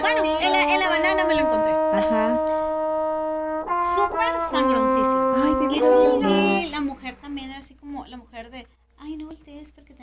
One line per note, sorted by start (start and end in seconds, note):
0.00 0.42 D#4
0.42 0.83 D4
0.83 3.66 D#4
3.68 4.10 F4
4.13 4.50 E4
4.50 5.76 C4
5.78 6.20 B3
6.20 6.62 G3